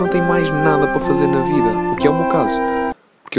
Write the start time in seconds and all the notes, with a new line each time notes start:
0.00 G3 C4 G4 G5
0.99 F3 F4 A5
1.48 D4
1.95 C4 E4 C5 G5
2.44 A#4